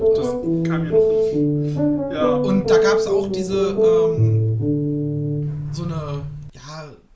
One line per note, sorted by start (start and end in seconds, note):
0.00 0.21 A3
0.21 0.42 B3
0.42 0.86 E3
0.90 1.31 A3
1.31 1.75 D3
1.75 1.96 D4
1.96 2.18 C#4
2.20 2.64 B3
2.65 3.07 A3
3.07 3.28 G3
3.28 3.50 F#3
3.52 3.74 G3
3.75 4.16 A3
4.16 4.59 A2
4.59 5.47 D3